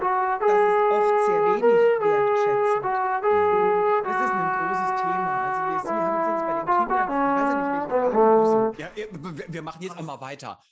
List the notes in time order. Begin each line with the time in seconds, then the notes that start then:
0.00 F#4
0.40 G#4
1.61 A#4
2.00 G#4
2.83 F#4
3.22 G#4
4.04 F#4
5.85 E4
6.66 F4
6.89 F#4
7.08 C#4
7.90 B3
8.12 A3